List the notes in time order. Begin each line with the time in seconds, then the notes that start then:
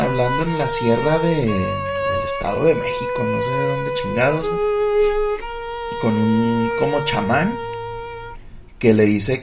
0.00 B4
0.45 A#4
1.46 C#5
2.46 B4
4.40 G#4
5.40 A#4